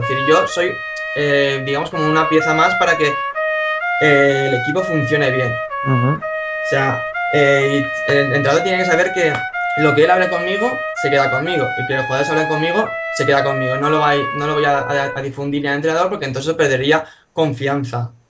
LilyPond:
\new Staff \with { instrumentName = "trumpet" } { \time 4/4 \tempo 4 = 126 cis''4 dis''2. | cis''4 f''4 cis''4 dis''4 | f''4 fis''4 dis''2 | cis''4 dis''2 f''4 |
dis''2 f''4 fis''4 | f''4 dis''2 f''4 | fis''4 gis''2 e''4 | dis''4 cis''2 b'4 | }